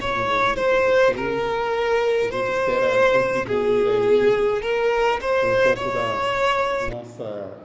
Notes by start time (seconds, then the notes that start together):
0.00 C#5
0.56 C5
1.16 A#4
2.30 C5
3.47 G#4
4.62 A#4
5.21 C5
5.75 C#5